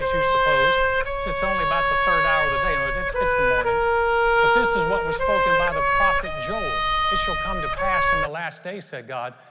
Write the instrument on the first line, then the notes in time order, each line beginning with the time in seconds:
oboe
0.00 C5
1.05 C#5
3.14 B4
3.64 A#4
5.19 C5
5.70 C#5
6.23 D#5
7.77 C#5